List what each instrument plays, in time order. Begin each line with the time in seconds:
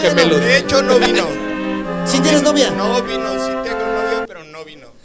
0.00 cello F3 F4, viola G#4, clarinet D5
0.62 cello G3 D4, viola G4, clarinet B4
0.94 viola F4
1.24 cello G#3 C4, viola D#4, clarinet C5
1.55 cello G3
1.84 cello F3, viola G#4, clarinet D5
2.44 cello G3 B3, viola G4
3.04 cello C4, clarinet E5
3.66 cello A3, viola A4, clarinet F5